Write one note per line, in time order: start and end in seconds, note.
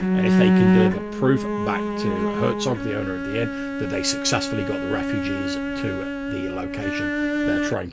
0.00 0.91 F#3
0.93 2.74 G#3
2.76 6.81 C#4
6.81 7.72 D4